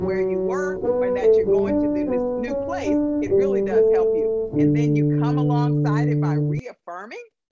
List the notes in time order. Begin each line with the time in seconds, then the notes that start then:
0.00 F#3
0.83 B3
1.21 A3
1.46 G3
1.66 D4
2.06 B3
2.47 C#4
2.84 D4
3.29 G3
3.69 A3
4.53 D3